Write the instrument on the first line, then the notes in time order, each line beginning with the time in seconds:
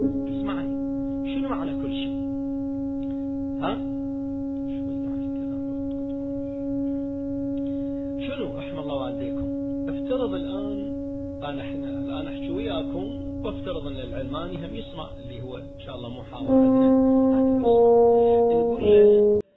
tuba
0.00 C#4
16.47 C4
17.63 A#3
18.81 G#3